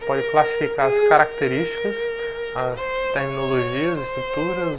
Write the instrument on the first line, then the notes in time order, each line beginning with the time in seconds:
viola
0.01 A#4
0.79 G#4
1.18 A#4
2.76 C5
3.16 C#5
3.96 C5